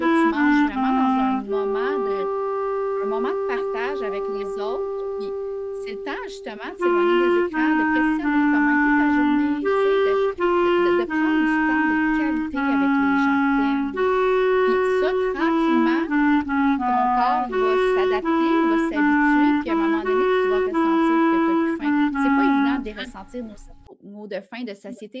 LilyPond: \new Staff \with { instrumentName = "clarinet" } { \time 4/4 \tempo 4 = 84 e'8 d'8 c'4 g'2~ | g'1~ | g'4. f'4 dis'4 d'8~ | d'4. g'4 f'4 dis'8~ |
dis'4. cis'2 fis'8~ | fis'4. e'4 d'8 cis'8 b8~ | b8 fis'4 e'4 d'4 e'8 | fis'4 e'4. d'8 cis'4 | }